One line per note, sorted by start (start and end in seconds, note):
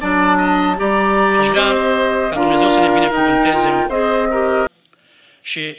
0.00 0.79 F#3
0.00 0.76 D4
0.00 0.37 D5
0.00 0.78 A5
0.37 0.76 D#5
0.76 1.54 G3
0.76 2.32 G4
0.76 1.55 D5
0.76 1.56 A#5
1.54 2.32 C4
1.54 2.33 C5
1.54 2.34 D#5
2.33 3.10 D4
2.33 3.12 F4
2.33 3.88 A#4
2.33 3.12 F5
3.10 3.87 D#4
3.10 3.51 D#4
3.10 3.90 G5
3.51 3.90 F4
3.88 4.67 C4
3.88 4.29 G#4
3.88 4.27 C5
3.88 4.67 D#5
4.30 4.67 G4
4.30 4.67 A#4